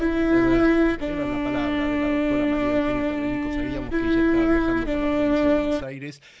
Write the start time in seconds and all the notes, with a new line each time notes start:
0.00 E4
1.00 D4
3.90 E4
4.86 D4